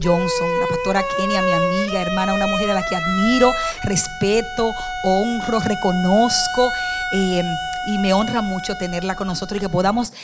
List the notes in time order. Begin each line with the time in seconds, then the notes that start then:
0.03 B4
0.95 C#5
1.87 D#5
2.80 E5
3.76 F#5